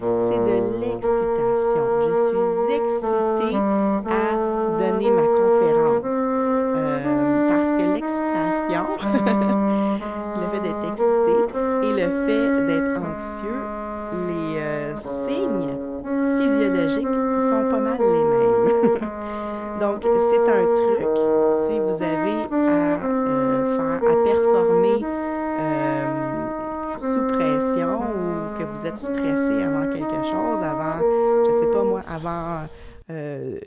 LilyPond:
\new Staff \with { instrumentName = "bassoon" } { \time 4/4 \tempo 4 = 60 ais,4 ais2 a8 g8 | a4 ais4 c'4 d'4 | dis'4 g4 gis4 ais8 c'8 | cis'4 gis2 cis4 |
cis'4 c'4 ais4 gis4 | ais4 dis4 dis'8 d'8 c'4 | ais4 dis'2 c'4 | gis4 cis'4 dis'4 ais4 | }